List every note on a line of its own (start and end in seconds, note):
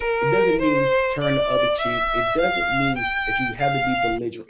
0.00 0.59 A#4
0.59 1.18 C5
1.21 1.78 D5
1.78 2.38 E5
2.38 2.95 F5
2.95 3.54 G5
3.59 4.19 F5